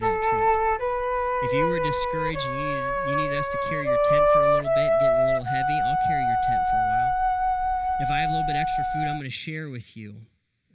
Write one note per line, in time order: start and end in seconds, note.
0.01 0.78 A4
0.78 2.32 B4
2.33 3.85 C#5
3.85 4.62 D5
4.63 5.38 E5
5.38 9.20 F#5